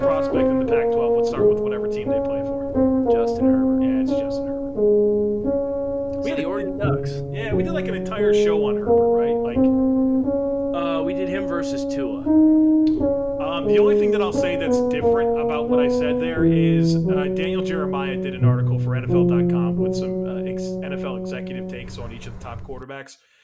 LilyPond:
\new Staff \with { instrumentName = "tuba" } { \time 4/4 \tempo 4 = 88 cis'8 c'8 ais4 gis4 cis'4 | c'8 ais8 c'4 cis'4 gis4 | cis'2 cis4 fis4 | gis4 ais4 c'4 cis'4~ |
cis'2 dis'4 cis'4 | gis4 cis'8 b8 ais4 b4 | e4 fis2 b,4 | f4 fis2. | }